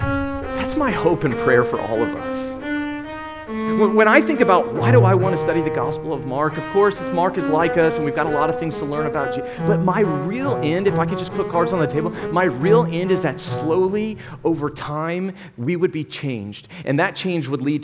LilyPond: \new Staff \with { instrumentName = "double bass" } { \time 4/4 \tempo 4 = 138 cis'4 c'4 gis4 ais4 | dis'8 d'8 c'4 d'4 dis'4 | a2 ais4 ais,4 | dis2. dis'4 |
c'4 cis'8 b8 ais4 b4 | gis8 ais8 b4 e4 fis4 | b,4 e8 fis8 gis8 ais8 b8 a8 | gis8 fis8 e4 fis4 b,4 | }